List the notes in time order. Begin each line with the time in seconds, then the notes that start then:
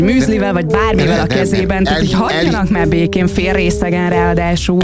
0.00 C4
0.34 B3
0.66 A3
1.34 G3
2.06 F#3
2.72 G3
3.41 G#3
4.09 A3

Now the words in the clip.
műzlivel, vagy bármivel Nem, a nem, nem. kezében, tehát El- így hagyjanak már békén félrészegen ráadásul.